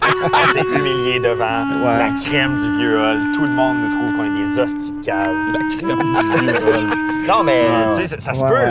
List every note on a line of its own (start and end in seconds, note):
0.02 1.49 F#4
1.49 2.24 C#4
2.24 5.05 D4
5.06 5.80 D#4
5.80 6.55 E4
6.57 7.32 D#4
7.33 8.06 E4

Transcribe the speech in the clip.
on s'est humilié devant Ouais. la crème du vieux hall. Tout le monde nous trouve qu'on est des hosties de cave. La crème du vieux rôle. Non, mais Ouais, tu sais, ça, ça se Ouais, peut ouais.